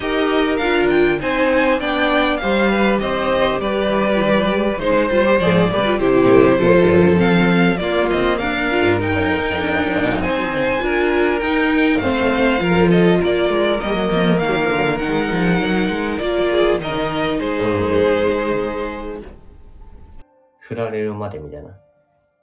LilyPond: <<
  \new Staff \with { instrumentName = "violin" } { \time 4/4 \tempo 4 = 100 dis''4 f''8 g''8 gis''4 g''4 | f''4 dis''4 d''2 | c''4 d''4 c''2 | f''4 d''8 dis''8 f''4 g''4~ |
g''4 gis''2 g''4 | f''4. dis''8 d''4 dis''4 | f''4 fis''2 d''4 | dis''4 c''2. | }
  \new Staff \with { instrumentName = "violin" } { \time 4/4 ais'2 c''4 d''4 | c''8 b'8 c''4 b'2 | c''4. b'8 g'4 a'4~ | a'4 f'4 ais'2~ |
ais'4 c''4 ais'2 | c''4 ais'8 a'8 ais'2~ | ais'2.~ ais'8 gis'8 | ais'4 gis'2. | }
  \new Staff \with { instrumentName = "viola" } { \time 4/4 g'4 f'4 dis'4 d'4 | g'1 | dis'8 f'16 g'16 gis'8 g'16 f'16 e'4 f'4 | c'4 ais4. f'8 dis'4~ |
dis'2 f'4 dis'4 | c'4 f'2 ais4~ | ais4 dis'2 f'4 | dis'1 | }
  \new Staff \with { instrumentName = "cello" } { \time 4/4 dis'4 d'4 c'4 b4 | g4 c'4 g2 | gis8 g8 f8 g8 c4 f4~ | f4 ais8 c'8 d'4 dis'4 |
d'4 c'4 d'4 dis'4 | a4 f4 ais8 gis8 g16 fis16 f8 | dis8 d8 dis8 f8 fis8 gis8 ais4 | dis4 gis2. | }
>>